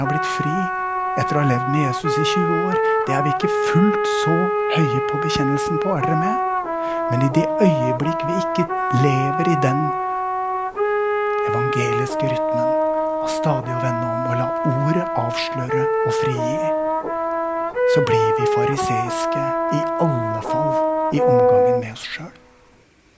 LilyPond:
\new Staff \with { instrumentName = "trombone" } { \time 4/4 \tempo 4 = 88 fis'2. gis'4 | a'8 fis'8 gis'2.~ | gis'8. fis'4 e'4 dis'4 e'16~ | e'8. fis'2. gis'16~ |
gis'4.~ gis'16 dis'2~ dis'16 | e'2. a'4 | dis'4 e'4 b'8 a'8 gis'8 fis'8 | e'2 dis'4 b4 | }